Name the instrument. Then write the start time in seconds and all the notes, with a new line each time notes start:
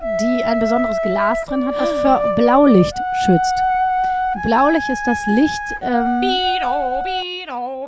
flute
0.00 E5
1.48 D5
2.91 F#5
4.34 G#5
5.79 F#5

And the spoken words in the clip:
die ein besonderes Glas drin hat, was für Blaulicht schützt. Und Blaulicht ist das Licht, ähm, Bido, bido,